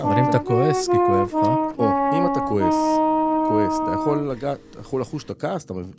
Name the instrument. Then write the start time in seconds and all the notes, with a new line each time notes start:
saxophone
0.00 D4
0.43 F#4
0.84 F4
1.29 D#4
1.75 C#4
2.56 D#4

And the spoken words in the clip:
אבל אם אתה כועס, כי כואב לך... או, אם אתה כועס, כועס, אתה יכול לגעת, אתה יכול לחוש את הכעס, אתה מבין?